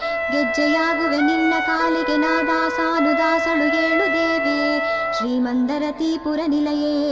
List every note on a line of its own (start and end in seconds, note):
0.00 1.17 E5
1.17 1.76 F#5
1.79 2.94 B4
2.94 5.29 E5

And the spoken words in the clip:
ಗೆಜ್ಜೆಯಾಗುವೆ ನಿನ್ನ ಕಾಲಿಗೆ ನಾದಾಸಾನುದಾಸಳು ಏಳು ದೇವಿ ಶ್ರೀಮಂದರತೀಪುರ ನಿಲಯೇ